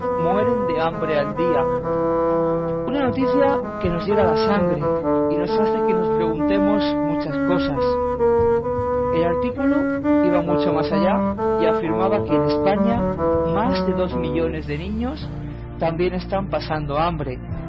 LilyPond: \new Staff \with { instrumentName = "bassoon" } { \time 4/4 \tempo 4 = 132 b2 gis4 b4 | e2. b4 | gis4 a4 f8 e8 d4 | a2 d'2 |
cis'4 b4 ais4 b4~ | b4 cis'4 d'4 d4 | g4 a4 a,4 d4 | g8 fis8 e4 fis4 b,4 | }